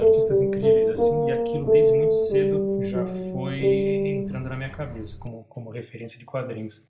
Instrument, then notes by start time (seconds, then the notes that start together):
tuba
0.00 A3
0.29 G3
0.62 A3
0.97 A#3
1.65 A3
2.30 G3
2.93 F#3
3.61 G3